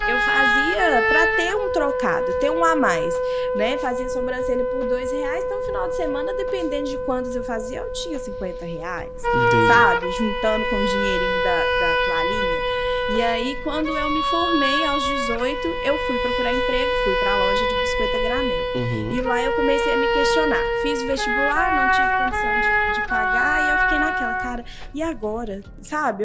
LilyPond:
\new Staff \with { instrumentName = "oboe" } { \time 4/4 \tempo 4 = 78 gis'4 a'4 b'2~ | b'1~ | b'1 | ais'4 b'2.~ |
b'2 cis''2 | b'1~ | b'4 ais'2~ ais'8 gis'8 | fis'4 gis'4 fis'2 | }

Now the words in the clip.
eu fazia pra ter um trocado, ter um a mais, né? Fazia sobrancelha por dois reais, então, no final de semana, dependendo de quantos eu fazia, eu tinha 50 reais. Entendi. Sabe? Juntando com o dinheirinho da, da toalhinha. E aí, quando eu me formei aos 18, eu fui procurar emprego, fui pra loja de biscoito granel. Uhum. E lá eu comecei a me questionar. Fiz vestibular, não tive condição de, de pagar, e eu fiquei naquela, cara, e agora? Sabe?